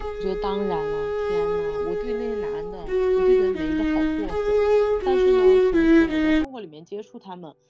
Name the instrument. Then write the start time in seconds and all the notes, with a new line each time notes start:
viola
0.00 G#4
2.87 F#4
3.54 D#4
4.29 G#4
5.01 F#4
5.73 E4
6.08 D#4